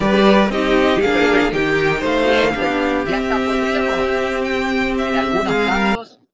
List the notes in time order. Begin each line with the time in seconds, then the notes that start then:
0.00 G3 G4 B4 D5
0.48 C4 D#4 G4 D#5
1.01 A#3 D4 G#4 F5
1.51 D#3 D#4 G4 G5
1.99 A3 C5 F5
2.53 B3 D4 G4
3.05 C4 E5
4.43 G5
4.98 E5
5.46 G#3 G#4 F5
5.71 G3 A#4